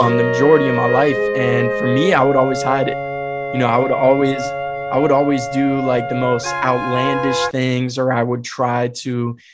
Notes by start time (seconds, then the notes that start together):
0.00 F#3 A#4 C#5 D#5
1.08 G#3 G#4 C5
2.15 C#3 C#5 F5
6.43 F4 G#5
7.01 B4